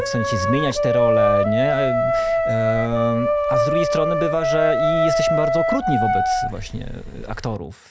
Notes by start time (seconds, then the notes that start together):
0.00 C#5
0.74 D5
1.43 E5
2.91 D5
4.34 E5
5.78 F#5